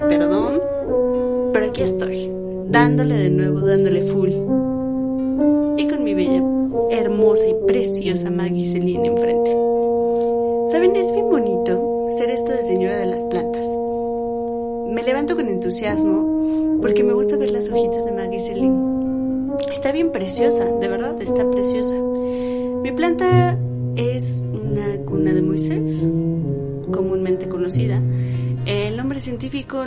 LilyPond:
\new Staff \with { instrumentName = "tuba" } { \time 4/4 \tempo 4 = 67 d'8 cis'8 b4 fis4 d4 | g4 c'4 d'4 c'8 ais8 | a8 g8 f4 ais2~ | ais1~ |
ais4.~ ais16 dis'4 gis4 ais16~ | ais8. c'4 cis'4 ais4 b16~ | b2 b,4. cis8 | dis4 e8 cis8 fis4 b,4 | }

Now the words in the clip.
perdón, pero aquí estoy, dándole de nuevo, dándole full. Y con mi bella hermosa y preciosa Maggie Celine enfrente. Saben, es bien bonito ser esto de señora de las plantas. Me levanto con entusiasmo porque me gusta ver las hojitas de Maggie Celine. Está bien preciosa, de verdad, está preciosa. Mi planta es una cuna de Moisés, comúnmente conocida. El nombre científico